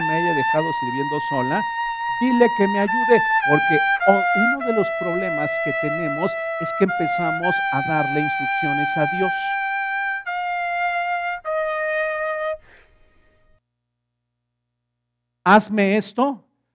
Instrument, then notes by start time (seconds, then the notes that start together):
trumpet
0.00 A5
0.57 A#5
2.86 A5
3.41 G5
3.99 F5
4.59 E5
6.87 F5
7.42 G5
10.25 F5
11.44 D#5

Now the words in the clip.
me haya dejado sirviendo sola? Dile que me ayude, porque uno de los problemas que tenemos es que empezamos a darle instrucciones a Dios. Hazme esto,